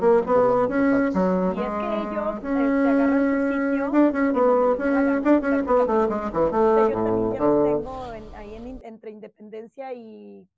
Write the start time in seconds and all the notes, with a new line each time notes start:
0.00 A#3
0.26 B3
0.68 C#4
1.13 F#3
1.55 G#3
2.42 C#4
3.91 D4
4.12 C#4
4.32 B3
4.78 C#4
5.24 D4
5.41 C#4
5.66 B3
5.86 A3
6.09 G#3
6.33 E3
6.51 A3
6.91 A2
7.37 D3